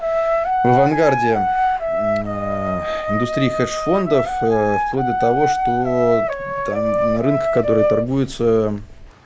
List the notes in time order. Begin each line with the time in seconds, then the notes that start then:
0.00 E5
0.44 F#5
0.90 G#5
1.33 F#5
1.79 E5
2.24 D#5
4.05 E5
4.26 F#5
4.49 G#5
4.95 F#5
5.84 E5
6.28 C#5
6.74 D5
7.20 E5
7.63 D5